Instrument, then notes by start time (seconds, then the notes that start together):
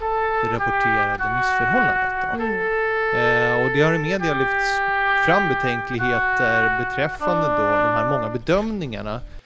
oboe
0.00 A4
0.58 G4
1.18 F#4
2.38 A4
4.19 G4
5.97 F#4
7.19 D4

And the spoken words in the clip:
det rapporterade missförhållandet. Då. Mm. Eh, och det har i media lyfts fram betänkligheter beträffande då de här många bedömningarna